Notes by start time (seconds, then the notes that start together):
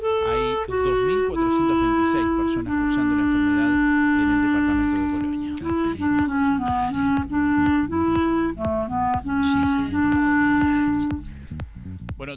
0.00 A4
0.68 F#4
1.32 E4
2.65 D4
5.61 E4
5.98 D4
6.27 C#4
6.58 B3
6.91 C#4
7.29 D4
7.88 E4
8.54 A3
8.87 B3
9.24 C#4
9.89 D4